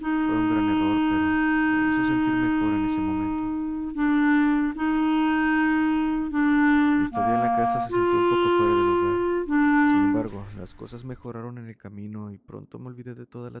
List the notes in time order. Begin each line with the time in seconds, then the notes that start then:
0.00 D#4
3.94 D4
4.75 D#4
6.30 D4
7.10 A#3
7.89 F4
9.46 D4